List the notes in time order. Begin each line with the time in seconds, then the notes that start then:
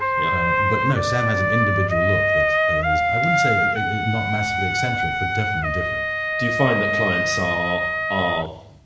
0.00 C5
0.95 D5
1.89 D#5
2.82 F5
3.75 F#5
5.62 D#5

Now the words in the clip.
Yeah. Uh, but no, Sam has an individual look that that is, I wouldn't say uh, uh, not massively eccentric, but definitely different. Do you find that clients are are